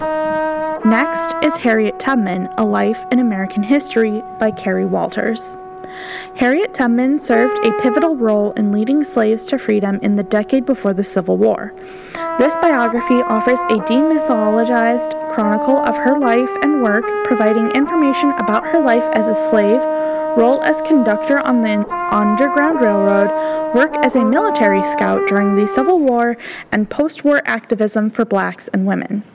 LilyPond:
\new Staff \with { instrumentName = "trombone" } { \time 4/4 \tempo 4 = 74 dis'4 e'4 fis'2~ | fis'1~ | fis'4 gis'4 fis'2~ | fis'2. e'4 |
f'4 dis'2 d'4 | g'4 gis'4 f'4 dis'4~ | dis'2. f'4 | dis'4. d'16 c'16 d'4 g'4 | }